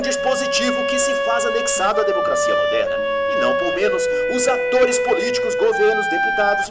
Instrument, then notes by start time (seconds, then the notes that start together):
clarinet
0.00 C#5
1.91 D5
2.84 C#5
3.80 B4
5.70 G5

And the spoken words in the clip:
dispositivo que se faz anexado à democracia moderna. E não por menos, os atores políticos, governos, deputados,